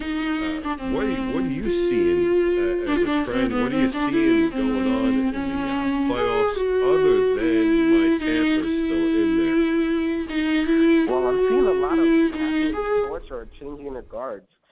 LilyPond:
\new Staff \with { instrumentName = "viola" } { \time 4/4 \tempo 4 = 146 dis'4. d'8 c'2 | f'2. d'16 f'16 d'8 | c'8 b8 c'8 d'8 e'4 c'4~ | c'4 cis'2 gis'4 |
fis'2 e'2 | dis'4 e'2.~ | e'4 dis'4 e'4 fis'4~ | fis'4 e'4 dis'4 gis'4 | }